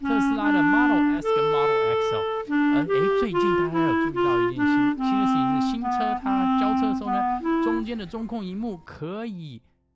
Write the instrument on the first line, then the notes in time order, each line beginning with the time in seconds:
clarinet
0.00 C#4
0.39 D4
1.21 A4
2.46 D4
2.86 G4
3.31 F4
3.70 E4
4.12 F4
4.54 D4
4.95 C4
5.78 B3
6.22 C4
7.02 B3
7.40 E4